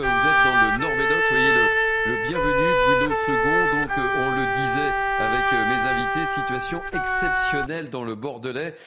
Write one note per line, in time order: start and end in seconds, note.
0.02 0.78 G4
0.78 2.32 A4
2.34 3.09 B4
3.09 3.86 A4
3.88 6.92 G4
6.92 7.66 F#4